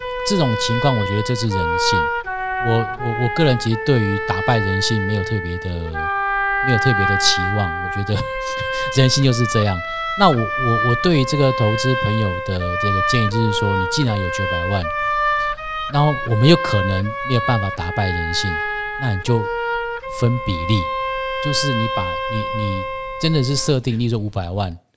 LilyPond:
\new Staff \with { instrumentName = "oboe" } { \time 4/4 \tempo 4 = 81 b'2 ais'4 fis'4 | gis'4 a'2. | g'2. c''4~ | c''8 d''8 e''4 d''4 c''4~ |
c''4 d''4 ais'4 c''4 | d''4 dis''8 cis''8 c''4 cis''4 | gis'2 ais'4 c''4~ | c''1 | }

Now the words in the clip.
这种情况我觉得这是人性。我我我个人其实对于打败人性没有特别的没有特别的期望，我觉得人性就是这样。那我我我对于这个投资朋友的这个建议就是说，你既然有九百万，然后我们有可能没有办法打败人性，那你就分比例，就是你把你你真的是设定，例如说五百万。